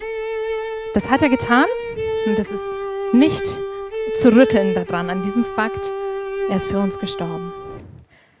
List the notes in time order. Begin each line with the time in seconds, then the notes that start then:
0.00 A4
0.99 A#4
1.95 A4
2.46 G4
3.90 A4
4.86 G4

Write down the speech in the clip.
Das hat er getan und das ist nicht zu rütteln daran, an diesem Fakt, er ist für uns gestorben.